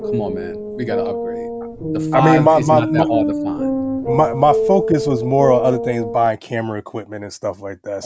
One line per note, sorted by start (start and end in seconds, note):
0.00 0.88 G#3
0.88 1.78 A#3
1.80 2.67 D#3
2.67 3.11 D#4
3.11 3.56 D4
3.58 4.03 C4
4.05 4.46 A#3
4.46 5.35 A3
5.38 6.26 A#3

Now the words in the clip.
Come on, man, we got to upgrade. The I mean, my- is my- not that my- hard to find. my my focus was more on other things, buying camera equipment and stuff like that.